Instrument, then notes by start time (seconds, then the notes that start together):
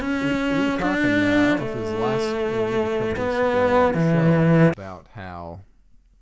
cello
0.00 C#4
0.81 D4
1.58 A3
3.16 B3
3.94 E3